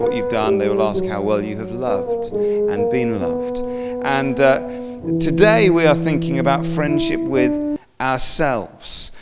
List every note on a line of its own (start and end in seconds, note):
0.00 0.44 B3
0.44 0.90 G3
0.92 1.84 F#3
1.86 2.05 B3
2.05 2.28 A#3
2.32 2.75 G#3
2.75 3.19 A#3
3.19 5.02 B3
5.03 6.86 E3
6.86 7.32 E4
7.34 7.76 D4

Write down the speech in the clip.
what you've done, they will ask how well you have loved and been loved. And uh, today we are thinking about friendship with ourselves,